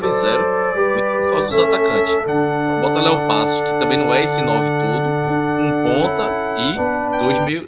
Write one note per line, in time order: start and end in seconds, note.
0.00 0.74 F#3
0.00 0.75 A4
0.00 0.76 C5
0.00 1.50 D5
0.74 1.49 G3
0.74 1.49 G4
0.74 1.51 B4
1.49 2.26 A3
1.49 2.24 C#4
1.49 6.75 A4
1.49 2.25 E5
2.25 5.26 D3
2.25 6.00 D4
2.25 7.12 F#5
5.26 6.00 D4
6.00 6.75 C#4
6.00 6.75 E4
6.75 7.49 B3
6.75 7.49 D4
6.75 7.49 B4
7.12 7.49 G5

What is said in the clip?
foi zero, muito por causa dos atacantes. Então, bota Léo Passos, que também não é esse nove todo, com ponta e dois, meio,